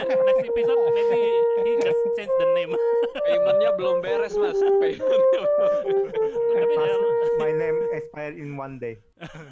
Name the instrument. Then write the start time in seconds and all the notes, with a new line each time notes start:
horn
0.00 C5
0.45 A#4
2.25 C5
2.67 A#4
3.17 D5
3.80 C5
4.06 A#4
4.30 G#4
4.49 G4
4.99 C5
5.41 D5
5.84 G4
6.12 A4
6.32 A#4